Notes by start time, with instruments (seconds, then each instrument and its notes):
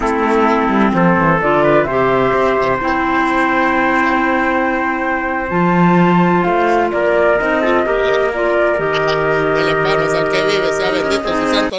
0.00 cello A3, clarinet C4, trumpet E4, flute A4
0.68 cello G3
0.93 cello F3, trumpet A4, flute C5
1.17 cello E3
1.41 cello D3, clarinet F4, flute D5
1.63 trumpet B4
1.83 cello C3, clarinet G4, trumpet C5, flute E5
2.33 cello C4
2.57 cello C3
2.79 cello C4, clarinet E4, flute G5
5.49 cello F3, clarinet F4, flute A5
6.42 cello A3, flute F5
6.91 cello A#3, trumpet A#4, flute D5
7.37 cello C4, clarinet D#4, flute D#5
7.61 clarinet F4, trumpet A4
7.84 cello A#3, clarinet G4, trumpet A#4
8.33 clarinet F4, flute D5
8.77 cello D#3, clarinet G4, flute D#5
10.88 cello D#4
11.02 cello C#4
11.24 cello C4, clarinet D#4, trumpet G#4